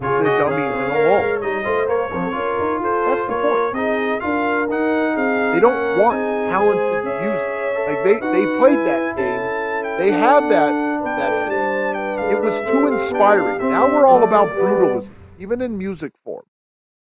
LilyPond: <<
  \new Staff \with { instrumentName = "trumpet" } { \time 4/4 \tempo 4 = 128 cis''8 dis''8 f''2 dis''4 | cis''2 c''4 cis''4 | dis''4 f''4 fis''4 f''4 | fis''4 gis''2 e''4~ |
e''4. fis''4 gis''4 a''8~ | a''4 g''8 fis''2 g''8~ | g''8 a''4 g''8 f''8 e''4 f''8 | g''8 f''8 e''4 d''2 | }
  \new Staff \with { instrumentName = "horn" } { \time 4/4 gis'4 cis''2~ cis''8 c''8~ | c''8 ais'16 a'16 ais'4 a'4 ais'4 | gis'4 ais'2 gis'4 | ais'4 gis'4 c''4 cis''4~ |
cis''4. b'2 a'8~ | a'2.~ a'8 b'8~ | b'8 c''4 b'4. g'4~ | g'2 a'4 g'4 | }
  \new Staff \with { instrumentName = "trombone" } { \time 4/4 f'8 fis'8 gis'4 ais'4 dis'8 f'8 | ais8 f8 f'2. | dis'4 f'4 dis'2 | cis'4 dis'4 gis'2~ |
gis'8 a'4 fis'4 e'4.~ | e'4. d'2~ d'8~ | d'2. c'4 | d'4 c'4 a4 b4 | }
  \new Staff \with { instrumentName = "tuba" } { \time 4/4 cis4 cis'8 c'8 ais8 gis8 g8 a8 | ais8 c'8 cis'8 dis'8 f'4 ais4 | c'4 d'4 dis'4 c'4 | ais4 c'4 gis4 cis'4~ |
cis'4. dis'4 e'4 cis'8~ | cis'4. d'2 b8 | a8 g4. gis4 a4 | b4 c'4 fis4 g4 | }
>>